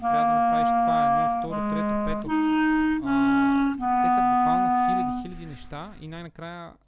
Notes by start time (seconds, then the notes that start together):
0.00 A#3
1.48 G#3
2.25 D#4
3.01 C#4
3.77 B3